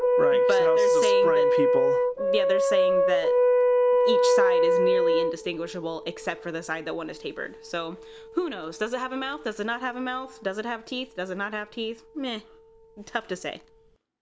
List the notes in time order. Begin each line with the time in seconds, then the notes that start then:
0.00 B4
2.16 C#5
3.22 B4
5.35 A4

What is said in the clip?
Right. But they're saying that- people. Yeah, they're saying that each side is nearly indistinguishable except for the side that one is tapered. So who knows? Does it have a mouth? Does it not have a mouth? Does it have teeth? Does it not have teeth? Meh. Tough to say.